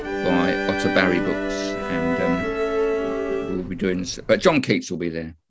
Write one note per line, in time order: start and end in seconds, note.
0.00 2.39 G3
0.00 1.76 D4
0.00 2.41 B4
0.00 1.21 G5
1.23 3.59 E5
1.81 2.39 B3
2.40 3.58 A3
2.40 3.58 C#4
2.40 3.00 A4
3.00 3.59 G4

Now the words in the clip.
by Otter Barry Books, and um, we'll be doing this. But John Keats will be there.